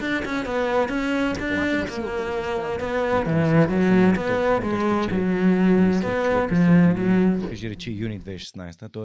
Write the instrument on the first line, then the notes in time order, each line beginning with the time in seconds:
cello
0.00 D4
0.25 C#4
0.45 B3
0.89 C#4
1.39 D4
1.88 A#3
2.79 B3
3.26 E3
3.68 F#3
4.15 B3
4.62 G#3
5.11 F#3
6.02 B3
6.50 F3
6.95 F#3